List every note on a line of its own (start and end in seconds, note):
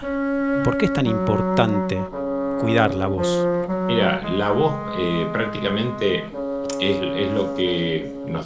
0.01 1.04 C#4
1.04 2.09 F#3
2.11 3.16 C#3
3.16 3.67 F3
3.67 4.19 F#3
4.22 6.32 G#3
6.32 8.42 C#3